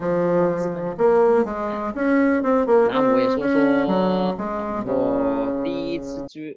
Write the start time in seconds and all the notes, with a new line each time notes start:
0.00 F3
0.97 A#3
1.45 G#3
1.94 C#4
2.42 C4
2.66 A#3
2.91 C4
3.39 C#4
3.87 F#3
4.37 G#3
4.84 C#3